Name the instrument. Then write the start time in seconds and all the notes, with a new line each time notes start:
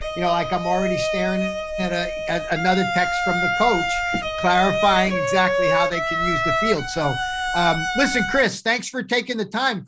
violin
0.01 D#5
2.54 F5
4.22 D#5
5.09 C#5
5.91 E5
6.78 F#5